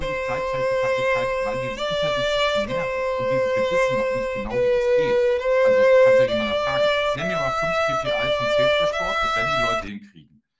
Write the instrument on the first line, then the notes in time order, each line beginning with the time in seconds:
violin
0.00 C5
1.77 D5
2.67 C5
4.50 B4
5.39 C5
6.28 D5
7.18 E5
8.04 D5
8.92 E5